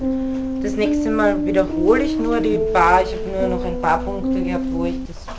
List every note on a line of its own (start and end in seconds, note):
0.00 0.81 C4
0.81 1.65 D4
1.68 2.52 D#4
2.52 3.37 A3
3.38 4.21 B3
4.21 5.06 C4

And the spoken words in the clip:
Das nächste Mal wiederhole ich nur die paar, ich habe nur noch ein paar Punkte gehabt, wo ich das,